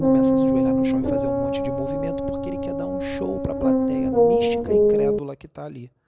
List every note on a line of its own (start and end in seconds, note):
0.00 1.03 C4
1.04 3.61 C#4
3.61 4.12 C4
4.12 4.64 A#3
4.67 5.19 G#3